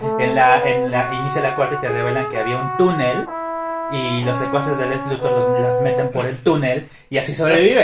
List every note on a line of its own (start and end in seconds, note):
0.00 0.44 A3
0.44 0.92 B3
0.92 1.86 F#4
1.86 2.33 G#4
2.33 3.27 F#4
3.27 4.22 E4
4.23 5.18 C#4
5.18 6.12 B3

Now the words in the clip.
En la en la inicia la cuarta y te revelan que había un túnel y los secuaces de Lex Luthor los, las meten por el túnel y así sobrevive